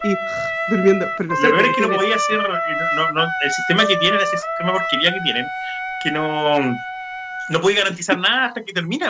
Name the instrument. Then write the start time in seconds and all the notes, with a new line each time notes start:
trumpet
0.00 E5
1.28 C5
1.87 D5
2.51 E5
3.16 F#5
3.78 D5
4.42 E5
5.05 F#5